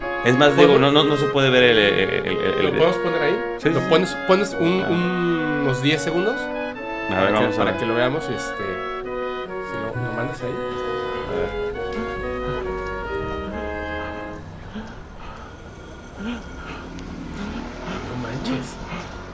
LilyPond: <<
  \new Staff \with { instrumentName = "oboe" } { \time 4/4 \tempo 4 = 133 cis''2 dis''4 f''4~ | f''4 dis''4 cis''2 | dis''4 f''4 fis''4 dis''4 | b'4 fis''4. gis''8 a''4~ |
a''4 gis''4 fis''4 e''4 | dis''4 cis''4 b'4 dis''4~ | dis''4 f''4 fis''8 f''8 dis''4 | cis''4 dis''4 c''2 | }
  \new Staff \with { instrumentName = "oboe" } { \time 4/4 gis'4 ais'4 c''4 cis''4~ | cis''4 c''4 ais'2 | gis'2 fis'2~ | fis'2 b'4 a'4 |
b'2 cis''2 | b'4 ais'4 fis'4 b'4~ | b'2 cis''4. b'8 | ais'2 gis'2 | }
  \new Staff \with { instrumentName = "horn" } { \time 4/4 f'2 gis'2~ | gis'4. g'8 f'2 | dis'4 cis'2 b4~ | b4 cis'4 d'4 e'4 |
b4 e'4 cis'4 fis'4~ | fis'4. cis'8 dis'4 fis'4~ | fis'4 gis'4 fis'2~ | fis'4 dis'2. | }
  \new Staff \with { instrumentName = "tuba" } { \time 4/4 cis'8 c'8 ais4 gis4 cis8 dis8 | f8 g8 gis4 ais2 | c'4 cis'4 ais4 b4~ | b4 ais4 b4 cis'4 |
dis'4 e'4 ais2 | b4 fis4 b,4 b4 | ais4 gis4 ais4 b4 | fis4 g4 gis2 | }
>>